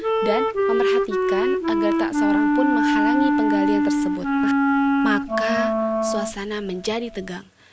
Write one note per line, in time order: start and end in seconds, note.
0.00 0.53 A4
0.54 1.06 G4
1.07 1.60 F#4
1.60 2.10 E4
2.10 4.20 D4
4.20 5.25 C#4
5.27 6.32 A3